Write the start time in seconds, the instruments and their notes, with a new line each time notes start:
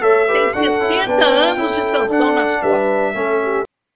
0.00 tuba A3, trombone A4, horn C#5, trumpet E5
0.27 trombone G4, horn B4
0.52 tuba D4, trombone F#4, horn A4, trumpet F#5
0.79 tuba C#4, trombone E4
1.05 tuba B3, trombone D4, horn B4, trumpet G5
1.57 tuba C#4, trombone E4, horn A4
2.08 tuba D4, trombone D4, trumpet F#5
2.61 tuba G3, horn B4, trumpet E5
3.14 tuba A3, trombone C#4, horn A4
3.42 horn G4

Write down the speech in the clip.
tem 60 anos de sanção nas costas.